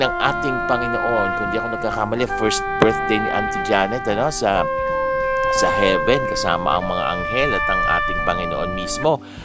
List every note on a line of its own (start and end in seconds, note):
0.00 2.26 F4
2.27 4.53 G4
4.53 6.79 C5
6.79 9.06 D5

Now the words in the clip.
ng ating Panginoon. Kung di ako nagkakamali, first birthday ni Auntie Janet ano, sa sa heaven kasama ang mga anghel at ang ating Panginoon mismo.